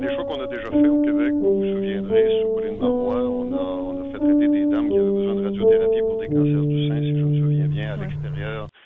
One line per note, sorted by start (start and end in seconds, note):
0.00 0.70 C#4
0.71 1.40 D4
1.40 2.08 G3
2.08 2.78 A3
2.80 3.50 B3
3.50 4.19 C#4
4.19 4.89 D4
4.89 5.58 G3
5.60 6.28 A3
6.28 7.67 D3